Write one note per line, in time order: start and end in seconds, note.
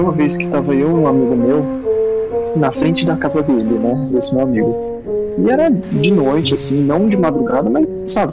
0.00 0.87 F3
0.92 1.38 A#3
1.38 1.83 C4
1.83 2.29 A3
2.30 2.74 A#3
2.74 3.20 C4
3.20 3.65 C#4
3.65 4.11 C4
4.13 4.56 C#4
4.56 5.02 A#3
5.06 5.49 G#3
5.49 5.94 F#3
5.94 6.39 G#3
6.42 6.87 C#3
6.88 7.10 C#4
7.10 7.32 B3
7.32 7.75 A#3
7.75 8.21 F#3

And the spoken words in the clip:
uma vez que tava eu e um amigo meu na frente da casa dele, né? Desse meu amigo. E era de noite, assim, não de madrugada, mas sabe,